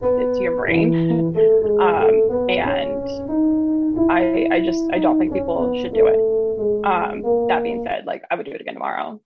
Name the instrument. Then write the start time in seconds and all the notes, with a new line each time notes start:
tuba
0.01 B3
0.67 E3
1.35 A3
1.62 G#3
1.99 A3
2.29 B3
2.64 C#4
3.28 D#4
3.96 E4
4.93 D#4
5.30 C#4
5.58 B3
5.93 A3
6.58 G#3
7.23 A#3